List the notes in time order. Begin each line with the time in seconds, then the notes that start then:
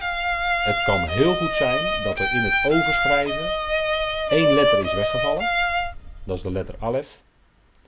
0.00 F5
1.07 D#5
2.16 G5
2.71 F5
3.26 D#5
4.29 D5
4.84 D#5
5.39 F5